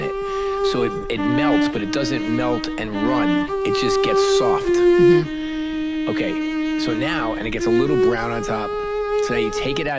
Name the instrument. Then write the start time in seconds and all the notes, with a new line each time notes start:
viola
0.00 G4
1.17 D4
1.72 D#4
2.93 D4
3.47 G4
4.64 F4
5.23 D#4
7.59 F4
7.85 F#4
8.17 G#4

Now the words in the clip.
it. So it, it melts, but it doesn't melt and run. It just gets soft. hmm Okay. So now, and it gets a little brown on top. So now you take it out